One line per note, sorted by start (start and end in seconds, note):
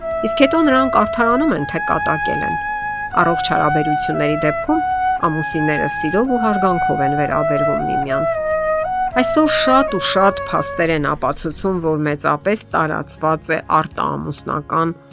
0.00 1.54 E5
1.54 3.10 G#5
3.10 4.13 F#5
4.13 4.65 E5
4.66 5.18 F#5
5.19 6.24 G#5
6.26 7.29 F#5
7.29 7.78 E5
7.78 8.04 F#5
8.07 8.33 E5
8.34 8.84 D#5
8.84 9.10 F#5
9.12 9.36 E5
9.36 9.87 D#5
9.87 10.91 C#5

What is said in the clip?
Իսկ հետո նրանք արդարանում են, թե կատակել են։ Առողջ հարաբերությունների դեպքում ամուսինները սիրով ու հարգանքով են վերաբերվում միմյանց։ Այսօր շատ ու շատ փաստեր են ապացուցում, որ մեծապես տարածված է արտաամուսնական